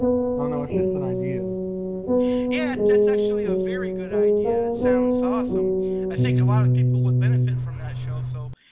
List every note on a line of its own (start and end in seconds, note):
0.00 0.68 B3
0.72 2.07 F#3
2.07 2.75 B3
2.77 3.45 G#3
3.45 4.11 F#3
4.11 4.44 G#3
4.44 4.79 A#3
4.81 5.49 B3
5.50 6.16 F#3
6.16 7.53 B2